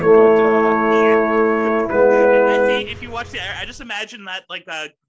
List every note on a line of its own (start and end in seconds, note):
0.00 1.88 A3
0.00 1.89 A3
0.00 2.82 E4
0.00 1.88 C#5
1.89 2.84 G#3
1.89 2.83 B3
1.89 2.82 B4